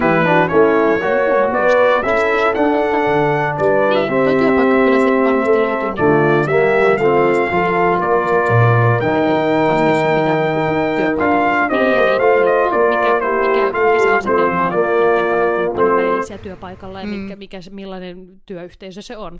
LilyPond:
<<
  \new Staff \with { instrumentName = "trumpet" } { \time 4/4 \tempo 4 = 118 b'4 cis''2 d''4 | e''4 fis''2 d''8. e''16~ | e''2.~ e''8. d''16~ | d''8. e''4 f''2 d''16~ |
d''4.~ d''16 g''2~ g''16~ | g''2 f''4 dis''4 | f''8 dis''8 d''4 c''4 f''4 | c''4 d''2 c''4 | }
  \new Staff \with { instrumentName = "horn" } { \time 4/4 g'8 fis'8 e'4 cis''4 b'4 | a'2. b'4 | g'2~ g'8. a'4 f'16~ | f'8. g'4 f'4 a'4 ais'16~ |
ais'1~ | ais'2. c''4~ | c''4 ais'4 g'4 a'4 | f'1 | }
  \new Staff \with { instrumentName = "trombone" } { \time 4/4 e'8 d'8 cis'4 fis'2 | e'4 d'2. | c'2.~ c'8. a16~ | a8. ais4 c'4 f'4~ f'16~ |
f'4.~ f'16 dis'2~ dis'16~ | dis'2 f'4 g'4 | f'2 e'4 f'4 | c'4 ais2 c'4 | }
  \new Staff \with { instrumentName = "tuba" } { \time 4/4 e4 a4 ais4 b4 | cis'4 d'4 d4 g4 | c'2~ c'8. a4 d16~ | d8. g4 a4 f4 ais16~ |
ais8. ais,4 dis2~ dis16~ | dis4 dis'4 d'4 c'8 ais8 | a4 ais2 a8 g8 | a8 f8 ais2 a4 | }
>>